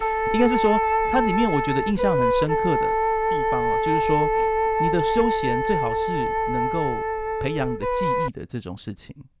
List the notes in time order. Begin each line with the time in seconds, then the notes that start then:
0.00 A4
1.97 B4
2.47 A4
7.80 B4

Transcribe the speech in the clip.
应该是说它里面我觉得印象很深刻的地方哦，就是说你的休闲最好是能够培养你的记忆的这种事情。